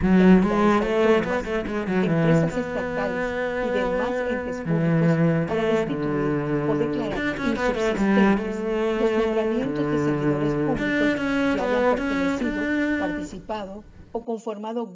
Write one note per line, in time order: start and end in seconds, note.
0.02 0.43 F#3
0.43 0.82 G#3
0.82 1.23 A3
1.23 1.44 B3
1.44 1.65 A3
1.67 1.87 G#3
1.87 2.06 F#3
2.06 2.48 E3
2.51 4.65 B3
4.65 5.47 E3
5.48 5.87 A3
5.87 7.11 D3
7.15 7.36 D4
7.37 7.56 C#4
7.56 7.74 B3
7.74 7.95 A3
7.97 8.37 G3
8.37 9.61 A3
9.63 10.77 D3
10.78 11.17 D4
11.17 11.58 C#4
11.58 11.97 B3
11.97 12.39 C#4
12.42 13.25 D4